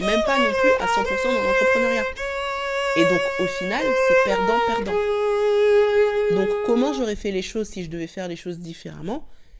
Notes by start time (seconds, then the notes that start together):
0.00 D#5
0.26 C#5
0.52 C5
0.79 A#4
1.05 C5
2.16 C#5
3.79 C5
4.28 A#4
4.87 G#4